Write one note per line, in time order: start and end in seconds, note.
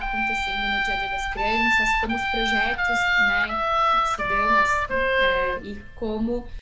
0.00 1.36 G5
1.36 2.06 A5
2.09 2.77 G5
2.77 3.47 F5
3.48 4.18 E5
4.18 4.87 D5
4.89 5.59 C5